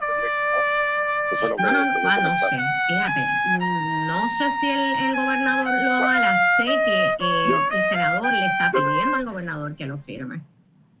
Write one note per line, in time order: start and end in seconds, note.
0.00 1.54 D5
1.57 2.57 G5
2.57 3.06 F#5
3.06 3.58 G#5
3.60 5.13 A#5
5.13 5.64 G#5
5.65 6.13 F#5
6.13 6.65 F5
6.66 7.17 D#5
7.20 7.70 C#5
7.70 7.94 D#5
7.94 8.20 F5
8.23 8.73 G5
8.73 9.25 C5